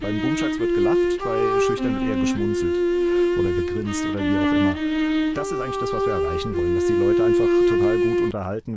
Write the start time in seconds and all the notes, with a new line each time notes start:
0.01 D#4
0.59 F4
1.19 G4
1.77 C4
2.36 F4
3.86 D#4
4.18 D4
4.75 D#4
5.35 G4
6.53 F4